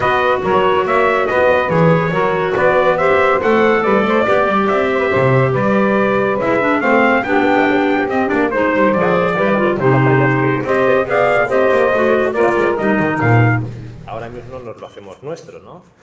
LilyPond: <<
  \new Staff \with { instrumentName = "trumpet" } { \time 4/4 \tempo 4 = 141 dis''4 cis''4 e''4 dis''4 | cis''2 d''4 e''4 | fis''4 d''2 e''4~ | e''4 d''2 e''4 |
f''4 g''2 dis''8 d''8 | c''4 d''2 c''4~ | c''4 dis''4 f''4 dis''4~ | dis''4 d''4 dis''4 f''4 | }
  \new Staff \with { instrumentName = "saxophone" } { \time 4/4 b'4 ais'4 cis''4 b'4~ | b'4 ais'4 b'4 c''4~ | c''4 b'8 c''8 d''4. c''16 b'16 | c''4 b'2. |
c''4 g'2. | c''2 b'4 g'4~ | g'4 c''4 d''4 c''4~ | c''4 ais'2. | }
  \new Staff \with { instrumentName = "clarinet" } { \time 4/4 fis'1 | gis'4 fis'2 g'4 | a'2 g'2~ | g'2. e'8 d'8 |
c'4 d'2 c'8 d'8 | dis'4 gis'4 g'8 f'8 dis'4~ | dis'4 g'4 gis'4 g'4 | fis'4 f'4 dis'2 | }
  \new Staff \with { instrumentName = "double bass" } { \time 4/4 b4 fis4 ais4 b4 | e4 fis4 b2 | a4 g8 a8 b8 g8 c'4 | c4 g2 gis4 |
a4 b2 c'8 ais8 | gis8 g8 f4 g4 c4~ | c4 c'4 b4 c'8 ais8 | a4 ais8 gis8 g8 dis8 ais,4 | }
>>